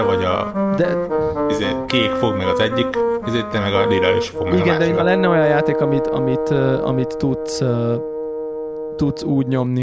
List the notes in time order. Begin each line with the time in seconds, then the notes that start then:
0.00 A#3
0.27 G#3
0.53 G3
0.81 F3
1.08 D#3
1.33 D3
1.60 C3
1.89 C4
2.42 B3
2.69 C4
2.92 A#3
3.21 G#3
3.72 A#3
4.32 D#3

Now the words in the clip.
vagy a de... Izé, kék fog meg az egyik, izé, te meg a lila és fog meg Igen, a másik. de ha lenne olyan játék, amit, amit, amit tudsz, tudsz úgy nyomni,